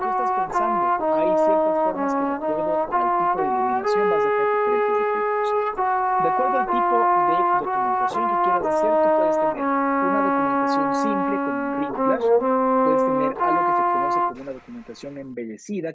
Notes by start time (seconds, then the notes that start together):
0.00 F#4
0.53 F4
0.99 D#4
1.94 C#4
2.40 D#4
2.91 F4
3.37 F#4
3.83 G#4
5.76 F#4
6.67 F4
7.63 F#4
8.13 F4
8.63 D#4
9.55 C#4
11.96 C4
12.18 A#3
12.39 C4
13.39 F4